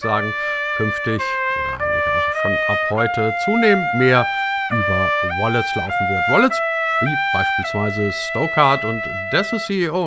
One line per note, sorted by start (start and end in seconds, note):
0.01 1.18 D5
1.18 1.77 C5
1.79 2.34 D5
2.34 2.93 D#5
2.97 4.14 F5
4.14 4.71 G5
4.71 5.29 D5
5.29 5.88 G5
5.88 6.47 F5
6.49 7.06 E5
7.06 7.63 G5
7.63 9.69 E5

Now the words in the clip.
sagen, künftig oder eigentlich auch schon ab heute zunehmend mehr über Wallets laufen wird. Wallets wie beispielsweise Stokart und dessen CEO